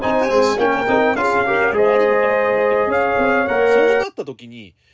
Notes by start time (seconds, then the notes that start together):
0.00 C4 D#4 C5 G#5
0.28 G#3 C4
0.57 A#3 C#4 A#4 G5
0.87 C4 D#4
1.14 C#4 F4 G#4 F5
1.46 G4 A#4
1.71 G#3 G#4 C5 D#5
2.87 C#4 C#5 F5
3.17 C4
3.47 A#3 A#4 F#5